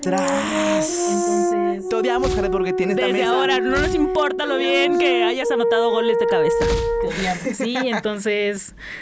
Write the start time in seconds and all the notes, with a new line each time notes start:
0.00 C#4
0.42 D#4
0.87 F4
1.77 F#4
4.47 F4
5.41 A#4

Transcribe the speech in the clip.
¡Tras! Entonces. Te odiamos, Jared, porque tienes esta Desde mesa. ahora, no nos importa lo bien que hayas anotado goles de cabeza. Sí, entonces.